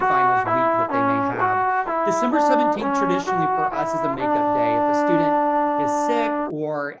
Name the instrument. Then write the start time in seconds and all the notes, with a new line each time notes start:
trombone
0.00 F#4
0.46 E4
0.89 C#4
1.40 F#4
1.86 E4
2.32 D4
2.81 C#4
3.26 F#4
3.71 E4
4.19 D4